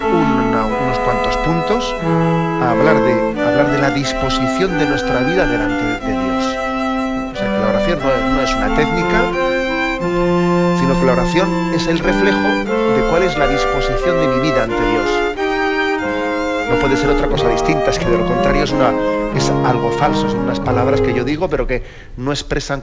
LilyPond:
<<
  \new Staff \with { instrumentName = "violin" } { \time 4/4 \tempo 4 = 90 e''1 | c''4 d''8 e''16 f''16 e''4 g''4~ | g''8 f''8 e''2 d''4 | e''4 f''4 g''4 a''4~ |
a''2 g''4 f''4~ | f''4 e''4 f''4 g''4 | f''2 dis''4 cis''4 | c''4 ais'2 gis'4 | }
  \new Staff \with { instrumentName = "saxophone" } { \time 4/4 a'4 b'2 gis'4 | a'4 g'2.~ | g'1~ | g'4 a'4 c''2~ |
c''2 b'4 c''4 | d''4 c''4 ais'8 gis'8 g'4 | c''4 ais'8 gis'8 g'4 f'4 | dis'4 f'4 dis'8 cis'8 c'4 | }
  \new Staff \with { instrumentName = "clarinet" } { \time 4/4 cis'4 b2 e'4~ | e'4 d'4 c'4 d'8 c'8 | d'4 c'2 g4 | c'4. f'4 e'8 f'4~ |
f'4 e'4 d'4 a'4 | g'2 f'4 dis'4~ | dis'4 d'4 ais4 gis8 ais8 | c'8 gis4. g4 dis4 | }
  \new Staff \with { instrumentName = "double bass" } { \time 4/4 a4 gis2 e4 | a4 b4 c'4 b4~ | b4 c'2 b4 | c'4 a8 f8 c'4 f4~ |
f2 g4 a4 | b4 c'4 d'4 dis'4 | gis4 ais4 dis4 f8 g8 | gis4 cis4 dis4 gis,4 | }
>>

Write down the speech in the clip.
unos cuantos puntos a hablar de, hablar de la disposición de nuestra vida delante de Dios. ¿Eh? O sea que la oración no es, una técnica, sino que la oración es el reflejo de cuál es la disposición de mi vida ante Dios. No puede ser otra cosa distinta, es que de lo contrario es, una, es algo falso, son unas palabras que yo digo, pero que no expresan